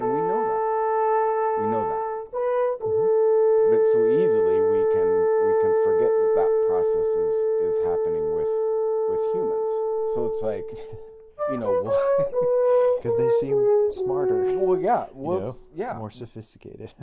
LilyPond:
\new Staff \with { instrumentName = "horn" } { \time 4/4 \tempo 4 = 129 a'1~ | a'4 b'4 a'2~ | a'1~ | a'1~ |
a'1~ | a'1~ | a'8 d''8 b'8 cis''4 b'4. | ais'4 gis'4 fis'2 | }